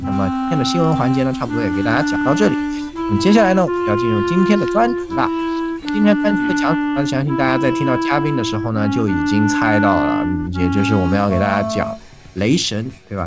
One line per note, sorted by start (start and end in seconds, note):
0.00 1.45 C4
1.46 2.90 D4
2.93 3.64 E4
3.64 5.06 F4
5.06 5.79 E4
5.82 7.25 D4
7.25 8.70 E4
8.72 9.04 C#4
9.04 10.49 D4
10.50 11.23 C#4
11.26 11.98 A3